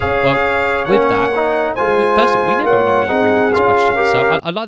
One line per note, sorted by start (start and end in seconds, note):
0.00 0.88 C#4
0.00 0.87 G#4
0.00 1.74 C#5
0.00 0.84 F5
0.84 1.76 A#3
0.84 1.32 C#4
0.84 1.73 F#5
1.34 1.78 D#4
1.74 2.63 G#3
1.74 3.07 F4
1.74 2.62 C5
1.74 2.63 G#5
2.63 3.07 A#3
2.63 3.07 C#5
2.63 3.53 F#5
3.07 3.53 C4
3.07 3.51 D#4
3.07 3.95 G#4
3.53 4.40 C#4
3.53 3.95 F4
3.53 4.40 F5
3.95 4.40 G4
3.95 4.39 A#4